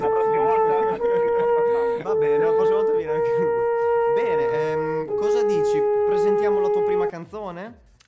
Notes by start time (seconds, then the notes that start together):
0.00 A4
0.99 A#4
2.05 A4
3.05 A#4
5.08 G#4